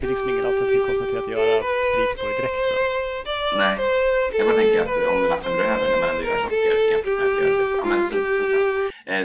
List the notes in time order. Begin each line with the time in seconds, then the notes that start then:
0.02 G4
1.35 A4
1.61 B4
2.16 C5
3.25 D5
3.77 C5
4.32 A4
4.85 B4
5.42 C5
6.22 A#4
6.49 A4
7.04 G4
7.84 F4
8.11 G4